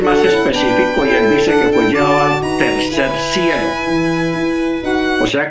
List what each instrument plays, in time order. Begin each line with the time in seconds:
0.00 tuba D4, saxophone F#4, viola A4, violin F#5
0.27 tuba C#4, saxophone E4
0.48 tuba B3, saxophone D4, viola B4, violin G5
0.98 tuba C#4, saxophone E4, viola A4
1.45 tuba D4, saxophone D4, violin F#5
1.70 saxophone E4, violin G5
1.93 tuba D3, saxophone F#4, viola D5, violin A5
2.41 tuba D#4, viola B4, violin A#5
2.88 saxophone E4, tuba E4, violin G#5
3.87 tuba E3
4.33 tuba E4
4.80 tuba D#4, saxophone F#4, violin F#5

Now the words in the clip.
más específico y él dice que fue llevado al tercer cielo. O sea